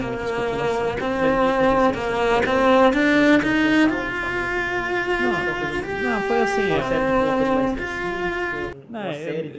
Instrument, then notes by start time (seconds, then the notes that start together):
cello
0.00 A#3
1.00 C4
1.94 A#3
2.45 C4
2.93 D4
3.42 D#4
3.89 F4
5.83 G4
6.80 C4
7.78 F4